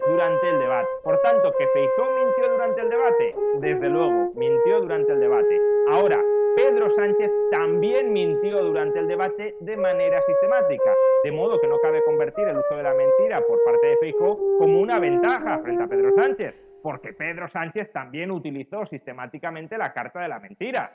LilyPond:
\new Staff \with { instrumentName = "horn" } { \time 4/4 \tempo 4 = 117 c''2 cis''4 c''4~ | c''4. ais'4 gis'8 fis'8 f'8~ | f'8 ais'4 gis'2~ gis'8~ | gis'1~ |
gis'2. cis''4~ | cis''4 c''4 ais'2 | dis''8 d''8 c''4 ais'4. gis'8 | g'4 f'4 dis'8 f'8 g'4 | }